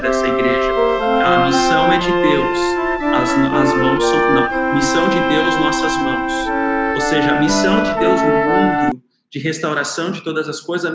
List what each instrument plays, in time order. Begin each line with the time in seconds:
0.00 bassoon C4, clarinet G4, oboe C5, flute E5
0.75 bassoon A#3
0.97 bassoon A3, clarinet C4, flute F5
1.24 bassoon F3, clarinet F4
1.47 bassoon C4, flute G5
1.78 clarinet E4
1.98 bassoon F3, clarinet F4, flute A5
2.51 bassoon F4
2.75 bassoon E4
2.98 bassoon D4, clarinet E4, oboe E5
3.25 bassoon C#4
3.48 bassoon D4, clarinet F4, oboe A4
3.75 bassoon C4
3.97 bassoon A#3, oboe D5, flute G5
4.49 bassoon C4, clarinet E4, oboe C5
6.45 bassoon C#4, oboe A4
6.95 bassoon D4, clarinet D4, flute F#5
7.44 bassoon G3, oboe B4, flute E5
7.94 bassoon A3, clarinet C#4, oboe A4
8.42 bassoon D3, clarinet D4, flute F#5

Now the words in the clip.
dessa igreja. A missão é de Deus, as, as mãos são. Não, missão de Deus, nossas mãos. Ou seja, a missão de Deus no mundo, de restauração de todas as coisas, a